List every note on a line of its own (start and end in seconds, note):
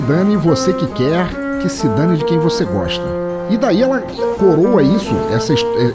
0.00 0.44 G#3
0.45 0.89 C4
0.89 1.30 G#3
1.30 1.74 C#4
1.78 2.18 A3
2.18 2.62 A#3
2.63 4.15 F3
4.15 4.37 A#3
4.37 4.58 A3
4.62 5.04 G3
5.04 5.47 A3
5.47 5.90 A#3